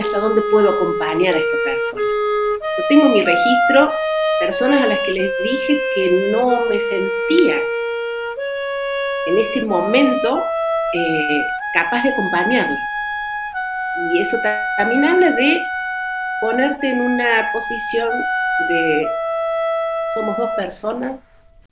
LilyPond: \new Staff \with { instrumentName = "clarinet" } { \time 4/4 \tempo 4 = 93 gis'2 ais'4 gis'4 | dis''4 f''4 dis''4 cis''4 | c''2 ais'2~ | ais'4 cis''2 dis''4 |
e''4 fis''4 gis''2~ | gis''4 fis''2.~ | fis''2 gis''2 | fis''4. e''2~ e''8 | }